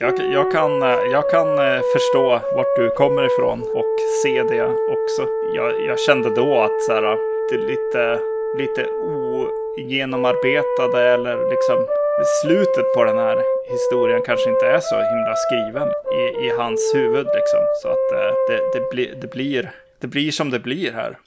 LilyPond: \new Staff \with { instrumentName = "horn" } { \time 4/4 \tempo 4 = 101 fis'4 b'4 cis''4 b'4 | cis''4 b'4 a'2~ | a'1~ | a'1~ |
a'4 b'2 c''4 | d''4 c''2 b'4 | c''4 e''4. d''8 c''8 ais'8 | a'4 d''4 c''2 | }